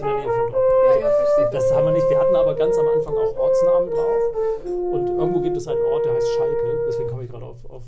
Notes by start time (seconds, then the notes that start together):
0.01 G#4
0.25 A#4
0.53 C5
1.01 D5
1.53 C5
2.55 A#4
3.08 A4
3.36 C5
3.86 A#4
4.33 A4
4.64 F4
5.65 A#4